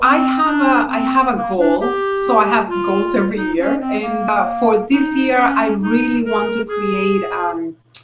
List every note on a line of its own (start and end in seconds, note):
0.03 0.43 C4
0.43 0.87 D4
0.87 1.32 C4
1.34 1.57 A#3
1.57 1.78 D4
1.78 2.67 G4
2.67 3.33 F4
3.33 3.56 D#4
3.58 3.78 C#4
3.78 4.00 C4
4.00 4.89 A#3
4.89 5.34 D#4
5.34 5.78 C#4
5.80 6.22 D#4
6.22 6.66 A#4
6.66 7.55 G#4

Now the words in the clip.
I have a I have a goal. So I have goals every year, and uh, for this year, I really want to create um,